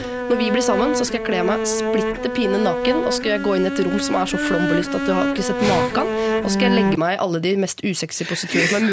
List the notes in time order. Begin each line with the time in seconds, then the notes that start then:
0.00 B3
1.08 A3
2.16 B3
3.21 C#4
4.30 D4
4.84 C#4
5.37 B3
5.90 A3
6.43 G3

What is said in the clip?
Når vi blir sammen, så skal jeg kle meg splitter pine naken og skal jeg gå inn i et rom som er så flombelyst at du har ikke sett maken. Og skal jeg legge meg i alle de mest usexy positurene.